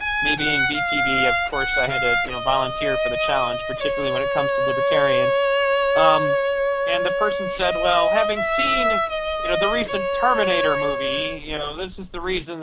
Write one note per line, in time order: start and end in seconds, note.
0.00 0.38 G#5
0.38 0.73 F#5
0.73 1.49 F5
1.52 1.89 F#5
1.89 2.27 F5
2.29 3.80 D#5
3.80 7.59 C#5
7.61 8.35 D#5
8.35 9.09 E5
9.09 9.85 D#5
9.87 11.39 C#5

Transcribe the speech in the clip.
me being VTB, of course, I had to you know volunteer for the challenge, particularly when it comes to libertarians. Um, and the person said, "Well, having seen you know the recent Terminator movie, you know this is the reason